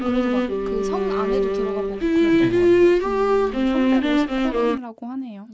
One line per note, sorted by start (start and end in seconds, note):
0.00 0.48 B3
0.48 2.00 G3
2.01 2.51 E4
2.51 3.00 F4
3.00 3.50 G4
3.52 4.02 C4
4.02 4.27 D4
4.27 4.52 C4
4.52 4.77 A#3